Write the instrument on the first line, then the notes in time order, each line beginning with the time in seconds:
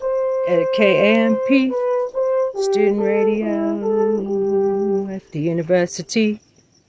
horn
0.00 C5
1.69 B4
2.13 C5
2.54 G4
2.97 A4
3.41 E4
3.81 A4
4.24 G4